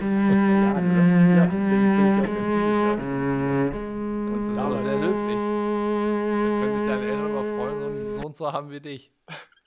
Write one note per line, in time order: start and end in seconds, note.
0.00 0.75 G3
0.75 1.49 F3
1.49 2.24 G3
2.26 2.98 G#3
2.98 3.72 C#3
3.72 8.22 G#3